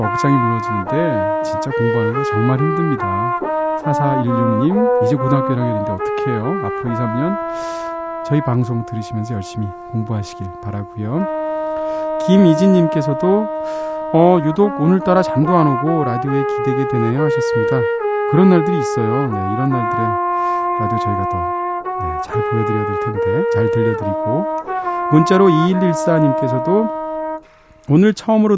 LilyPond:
\new Staff \with { instrumentName = "trombone" } { \time 4/4 \tempo 4 = 70 f'4 dis'4 ais'8 gis'8 g'8 f'8 | dis'8 d'8 c'8 b8 c'8 dis'8 gis'8 g'8 | e'2 f'2~ | f'4 dis'2.~ |
dis'4 cis'8 dis'8 f'8 fis'8 gis'4 | ais'4 gis'4. fis'8 f'4~ | f'4. fis'8 gis'4 ais'4 | dis'8. fis'16 f'4 dis'2 | }